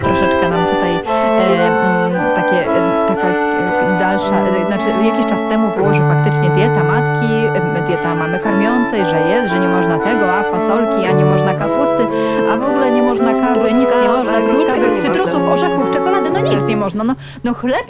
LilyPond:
<<
  \new Staff \with { instrumentName = "clarinet" } { \time 4/4 \tempo 4 = 114 c''4 d''4 e''4 fis''4 | g''4 e''4 fis''2 | e''2. fis''4~ | fis''2.~ fis''8 g''8 |
a''4 g''2 fis''4 | e''4 d''4 e''4 c''4 | d''4 e''2 c''4 | b'4 cis''4 a'4 gis'4 | }
  \new Staff \with { instrumentName = "horn" } { \time 4/4 g'2 c''2 | b'4 a'2 b'4~ | b'4 a'2.~ | a'1~ |
a'4 b'4 a'2~ | a'2 b'4 a'4 | g'4. a'8 b'4 a'4 | gis'8 fis'8 gis'4 fis'4. f'8 | }
  \new Staff \with { instrumentName = "saxophone" } { \time 4/4 e'4 d'4 a'8. g'16 a'4 | d'4 e'4 d'2~ | d'4 cis'2 d'4~ | d'1 |
e'4 d'4 e'4. d'8~ | d'8 cis'8 fis'4 e'2 | d'4 c'4 b4 e'4 | f'8 fis'8 cis'2. | }
  \new Staff \with { instrumentName = "double bass" } { \time 4/4 c'4 b4 a2 | b4 cis'4 d'4 b4 | g4 a2 d4~ | d2. d'4 |
cis'4 b4 cis'4 d'4 | a4 d4 gis4 a4 | b4 c'4 gis4 a4 | d'4 f4 fis4 cis4 | }
>>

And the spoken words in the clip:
troszeczkę nam tutaj e, mm, takie, e, taka e, dalsza, e, znaczy jakiś czas temu było, że faktycznie dieta matki, dieta mamy karmiącej, że jest, że nie można tego, a fasolki, a nie można kapusty, a w ogóle nie można kawy, nic nie można, truskawek, nie cytrusów, można. orzechów, czekolady, no nic tak. nie można. No, no chleb